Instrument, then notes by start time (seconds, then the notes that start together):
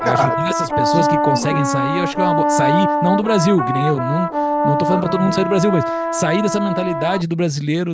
trombone
0.00 E4
0.69 D4
1.43 C#4
2.15 D4
3.24 E4
3.58 F#4
3.96 E4
4.31 D4
5.03 E4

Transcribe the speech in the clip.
ajudar essas pessoas que conseguem sair, eu acho que é uma boa. Sair, não do Brasil, que nem eu, não, não tô falando para todo mundo sair do Brasil, mas sair dessa mentalidade do brasileiro,